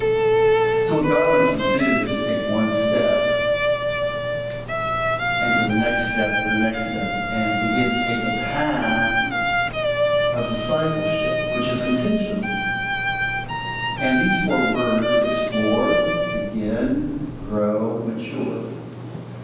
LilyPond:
\new Staff \with { instrumentName = "violin" } { \time 4/4 \tempo 4 = 116 a'2 b'4 c''8 e''8 | d''1~ | d''4 e''4 f''4 g''4~ | g''4 f''2.~ |
f''4 g''4 f''8. dis''16 d''4 | dis''1 | g''2 ais''4 g''4 | f''8 dis''8 d''8 dis''8 d''2 | }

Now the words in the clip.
So what God wants you to do is take one step and to the next step, to the next step, and begin to take the path of discipleship, which is intentional. And these four words, explore, begin, grow, mature.